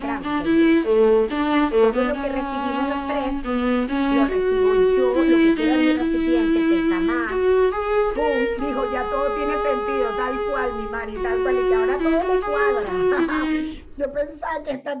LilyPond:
\new Staff \with { instrumentName = "viola" } { \time 4/4 \tempo 4 = 140 cis'8 d'8 e'4 a4 d'4 | a8 b8 cis'2. | b4 cis'4 fis'2 | e'4 dis'4 e'2~ |
e'4 fis'4 gis'4 ais'4 | gis'1~ | gis'2 fis'2 | e'8 fis'8 gis'4 fis'8. e'16 dis'4 | }